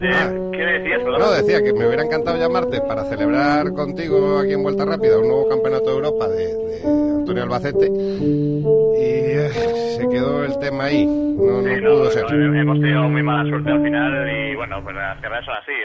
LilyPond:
\new Staff \with { instrumentName = "tuba" } { \time 4/4 \tempo 4 = 132 fis2 b8 ais8 gis4 | ais4 b4 cis'4 d'4 | fis4 g2 a4~ | a2. d'4 |
fis4 g4 d4 a4~ | a4 ais4 b4 cis'4 | d'4 g4 a4 d4~ | d2 d'4 cis'4 | }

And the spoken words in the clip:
Eh, Ah. ¿Qué decías, perdona? No, decía que me hubiera encantado llamarte para celebrar contigo aquí en Vuelta Rápida un nuevo campeonato de Europa de, de Antonio Albacete y eh, se quedó el tema ahí, no, no pudo ser. no, hemos tenido muy mala suerte al final y bueno, pues las carreras son así.